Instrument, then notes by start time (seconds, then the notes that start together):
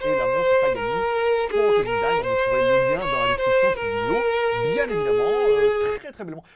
violin
0.00 C5
0.74 A#4
1.50 G#4
1.85 A#4
2.23 C5
3.01 C#5
3.37 C5
3.75 A#4
4.88 G#4